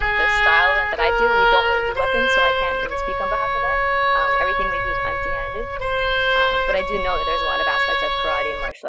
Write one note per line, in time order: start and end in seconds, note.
0.00 0.95 G#4
0.98 1.94 A#4
1.95 2.89 C5
2.89 5.80 C#5
5.80 6.77 C5
6.77 8.71 C#5